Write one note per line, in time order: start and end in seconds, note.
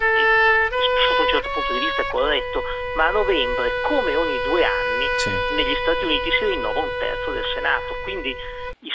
0.00 0.71 A4
0.71 1.42 B4
1.42 2.14 C#5
2.16 8.73 B4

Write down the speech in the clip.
e sotto un certo punto di vista è corretto, ma a novembre, come ogni due anni, sì. negli Stati Uniti si rinnova un terzo del Senato, quindi i